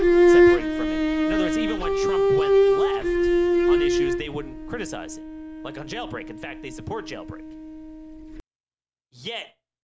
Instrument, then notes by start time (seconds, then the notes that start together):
viola
0.00 F4
0.58 D#4
1.81 G4
3.02 F4
4.21 D#4